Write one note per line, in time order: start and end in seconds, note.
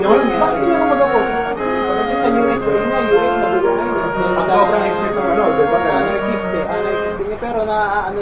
0.00 0.51 C4
0.00 1.03 G#4
0.00 0.52 D#5
0.00 0.27 G#5
0.27 0.52 F#5
0.51 1.02 C#4
0.51 1.55 C#5
0.51 1.04 F5
1.04 1.31 C4
1.04 1.55 A#4
1.04 1.55 F#5
1.31 1.56 A#3
1.55 2.06 C4
1.55 3.09 G#4
1.55 2.32 D#5
1.55 1.82 G#5
1.82 2.04 F#5
2.04 2.57 C#4
2.04 2.56 F5
2.34 2.60 C#5
2.60 3.11 G#3
2.60 3.63 C5
2.60 3.10 D#5
3.10 3.61 A3
3.10 4.11 F4
3.10 3.62 F5
3.61 3.85 A#3
3.61 4.62 A#4
3.61 4.12 C#5
3.85 4.10 G#3
4.11 4.62 F#3
4.11 4.63 F#4
4.11 5.15 D#5
4.62 5.14 G#3
4.62 5.66 G#4
4.62 5.12 C5
5.12 5.40 C#4
5.12 6.66 C#5
5.12 6.15 F5
5.40 5.66 C4
5.66 5.91 A#3
5.66 6.68 A#4
5.92 6.17 G#3
6.15 6.41 G3
6.15 7.18 D#5
6.41 6.67 F#3
6.67 7.18 G#3
6.67 7.19 G#4
6.67 7.19 C5